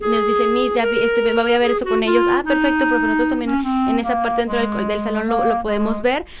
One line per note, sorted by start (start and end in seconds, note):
0.00 0.80 G#4
0.80 1.61 A#4
1.61 1.81 G#4
1.82 2.03 F#4
2.03 2.43 F4
2.43 3.43 D#4
3.43 3.62 C#4
3.62 4.02 C4
4.02 4.42 A#3
4.45 5.26 G#3
5.26 5.64 A#3
5.64 6.04 G#3